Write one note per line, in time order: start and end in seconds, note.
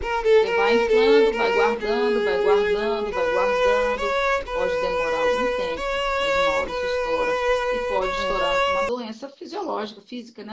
0.02 0.24 A#4
0.24 0.45 A4
0.45 0.88 A#4
0.88 1.32 A4
1.32 1.77 A#4
1.80 3.11 G#4
3.11 3.97 B4
3.97 4.41 C#5
4.46 5.76 B4
5.76 6.65 C#5
6.67 8.01 B4
8.01 8.89 C#5